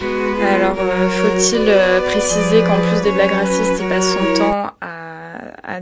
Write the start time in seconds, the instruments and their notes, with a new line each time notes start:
0.00 cello G#3, viola B3, violin F#4 B4
0.37 violin F4
0.74 cello F#3, viola F#4, violin A#4 C#5
1.52 cello B3, violin B4 D5
2.28 cello F3, viola G#4
3.02 cello F#3, viola C#4, violin C#5
3.40 violin B4
3.78 viola F#4, violin A#4 C#5
4.21 viola E4